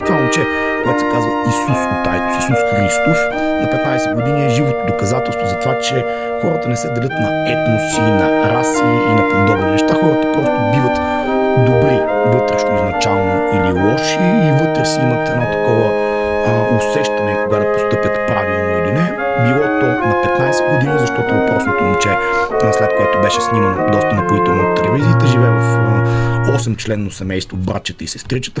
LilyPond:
<<
  \new Staff \with { instrumentName = "trumpet" } { \time 4/4 \tempo 4 = 72 dis''4 ais''4 gis''4 f''4 | g''4 f''2.~ | f''8 g''2 f''4 g''8~ | g''2~ g''8 f''4.~ |
f''8 g''2 gis''4.~ | gis''4 dis''2 f''8 fis''8 | gis''4 fis''4 f''4 dis''4 | cis''8 dis''8 c''4 ais'2 | }
  \new Staff \with { instrumentName = "horn" } { \time 4/4 ais'2 dis''4 d''4 | dis''4 d''2.~ | d''8 dis''4 ais'2~ ais'8~ | ais'8 d''4 g'4 c''4 ais'8~ |
ais'2~ ais'8 c''4.~ | c''2. cis''4 | c''4 ais'4 gis'8 ais'8 c''4 | ais'8 c''8 a'4 f'2 | }
  \new Staff \with { instrumentName = "trombone" } { \time 4/4 g'4 f'2 ais'4~ | ais'1~ | ais'4. dis'4 f'4 dis'8~ | dis'8 d'4 dis'2 d'8~ |
d'8 dis'2.~ dis'8~ | dis'4 gis'2. | f'8 dis'8 cis'8 dis'8 f'4 fis'8 f'8~ | f'8 fis'8 f'8 dis'8 cis'2 | }
  \new Staff \with { instrumentName = "tuba" } { \time 4/4 dis'4 d'4 c'4 ais4 | dis'4 ais2.~ | ais8 dis4 dis'4 d'4 dis'8~ | dis'8 b4 c'8 ais8 gis4 ais8~ |
ais8 dis2 gis4.~ | gis2. cis'8 dis'8 | f'4 ais8 c'8 cis'4 a4 | ais8 dis8 f4 ais,2 | }
>>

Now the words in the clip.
И това момче, което се казва Исус от Айтос, Исус Христов, на 15 години е живото доказателство за това, че хората не се делят на етноси, на раси и на подобни неща. Хората просто биват добри вътрешно изначално или лоши и вътре си имат едно такова а, усещане кога да постъпят правилно или не. Било то на 15 години, защото въпросното момче, след което беше снимано доста напоително от телевизиите, живее в а, 8-членно семейство, братчета и сестричета.